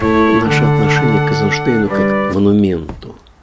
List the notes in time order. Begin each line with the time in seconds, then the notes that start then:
0.00 A3 E4 A4 C#5
0.45 D3 D4 F#5
1.87 G3 B4 D5